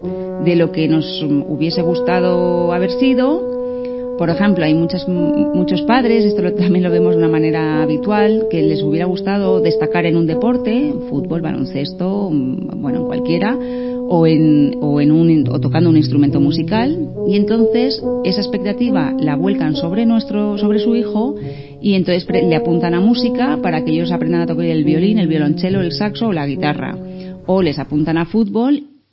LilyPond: \new Staff \with { instrumentName = "tuba" } { \time 4/4 \tempo 4 = 70 fis2 b2~ | b4 cis'4 d'4 gis4 | a4 b8 a8 g4 a4 | b4 fis2 b4~ |
b2 b,4 e8 fis8 | gis8 a8 b4 c'4 cis'4 | gis4 cis4 ais4 b4~ | b4 f4 cis4 fis4 | }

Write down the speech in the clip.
de lo que nos hubiese gustado haber sido por ejemplo, hay muchos, muchos padres, esto también lo vemos de una manera habitual, que les hubiera gustado destacar en un deporte, fútbol, baloncesto, mm, bueno, en cualquiera, o, en, o, en un, o tocando un instrumento musical, y entonces esa expectativa la vuelcan sobre nuestro, sobre su hijo, y entonces le apuntan a música para que ellos aprendan a tocar el violín, el violonchelo, el saxo o la guitarra. O les apuntan a fútbol